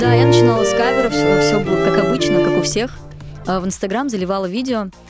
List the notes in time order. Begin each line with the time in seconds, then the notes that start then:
0.00 A#2 D4 F4 A#4
0.55 G3 A#3 A#4 D5
0.81 C4 E5
1.08 D3 D4 A4 F5
1.64 E3 C#4 G4 E5
2.17 D3 D4 F4 D5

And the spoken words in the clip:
Да, я начинала с каверов, все, было как обычно, как у всех. А, В Инстаграм заливала видео.